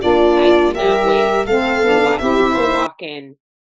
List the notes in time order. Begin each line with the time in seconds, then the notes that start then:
0.00 A#3 D4 F4 D5
0.72 G3 G4 A#4 E5
1.45 A3 C4 A4 F5
1.81 B3 D4
2.18 C4 E4 G4 E5
2.51 A#3 C5